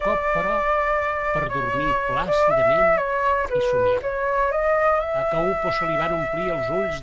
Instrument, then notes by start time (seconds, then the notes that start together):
flute
0.00 D5
1.49 C#5
2.26 D5
2.50 E5
2.97 C#5
3.49 B4
4.01 C#5
4.51 D#5
5.00 E5